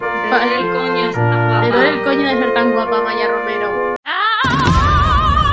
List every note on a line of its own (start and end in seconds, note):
0.00 0.58 A#3
0.00 1.13 F4
0.00 0.58 A#4
0.00 0.58 D5
0.58 1.14 F3
0.58 1.15 A4
0.58 1.13 C5
1.13 1.71 A#2
1.13 1.71 D4
1.13 1.71 F4
1.13 1.69 A#4
1.69 2.28 G3
1.69 2.28 G4
1.69 2.28 A#4
1.69 2.84 D#5
2.28 2.84 A3
2.28 3.96 F4
2.28 2.86 C5
2.84 3.70 A#3
2.84 3.43 A#4
2.84 3.96 D5
3.43 3.96 G#4
3.73 3.96 B3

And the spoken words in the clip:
Te duele el coño ser tan guapa. Te duele el coño de ser tan guapa, Maya Romero.